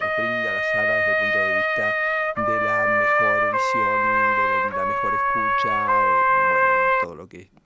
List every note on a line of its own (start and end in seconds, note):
0.00 2.35 D#5
2.36 3.52 D5
3.52 4.70 C5
4.71 5.87 C#5
5.87 7.04 C5